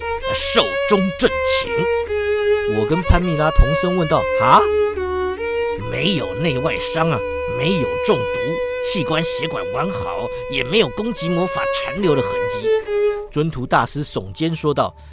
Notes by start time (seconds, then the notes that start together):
0.00 A#4
0.21 C5
0.39 C#5
1.26 C5
1.64 A#4
2.07 G#4
2.92 A#4
3.02 C#5
3.10 C5
3.23 C#5
4.14 C5
4.56 G#4
4.96 F#4
5.37 A#4
5.80 B4
11.16 C#5
12.01 B4
12.62 A4
12.85 G#4